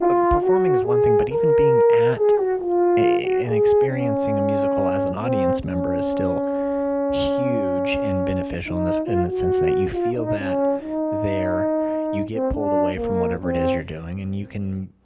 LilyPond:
\new Staff \with { instrumentName = "horn" } { \time 4/4 \tempo 4 = 139 f'4 fis'4 gis'4 ais'4~ | ais'4 gis'8 fis'8 f'4. fis'8 | gis'4 cis'2. | c'4 cis'2.~ |
cis'1 | dis'4 f'8 fis'4. f'8 dis'8 | cis'4 dis'2.~ | dis'8 c'8 d'4 ais4 c'4 | }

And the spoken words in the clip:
uh, performing is one thing, but even being at a, and experiencing a musical as an audience member is still huge and beneficial in the in the sense that you feel that there you get pulled away from whatever it is you're doing and you can